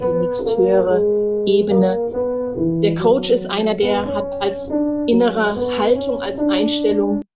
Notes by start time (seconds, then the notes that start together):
0.00 B3
0.46 A#3
0.88 G#3
1.69 A#3
2.13 B3
2.56 E3
2.98 F#3
3.82 B3
4.04 C#4
4.69 D4
5.11 F#3
5.56 B3
5.94 C#4
6.37 D4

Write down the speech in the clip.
die nächsthöhere Ebene. Der Coach ist einer, der hat als innere Haltung, als Einstellung,